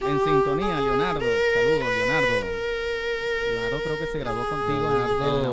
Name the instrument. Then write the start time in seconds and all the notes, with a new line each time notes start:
viola
0.01 G4
0.60 G#4
1.20 A#4
1.81 B4
2.42 A#4
4.25 G#4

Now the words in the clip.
En sintonía, Leonardo. Saludos, Leonardo. Eh, Leonardo creo que se graduó contigo en, la